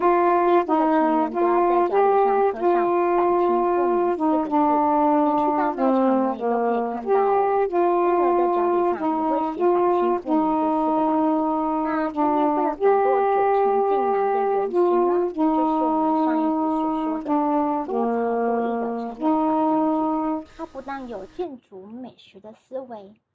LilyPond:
\new Staff \with { instrumentName = "saxophone" } { \time 4/4 \tempo 4 = 94 f'4 dis'4 f'4 g'4 | f'2~ f'8 dis'8 d'4~ | d'4 c'4 ais4 g'4 | f'2 dis'4 f'4 |
dis'2. d'4 | g'2. f'4 | dis'2. d'4 | ais2 dis'2 | }